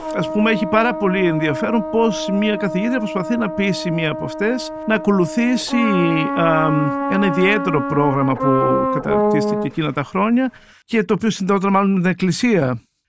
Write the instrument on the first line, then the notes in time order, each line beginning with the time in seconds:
trombone
0.00 D#4
5.68 C#4
8.36 C4
9.03 G#3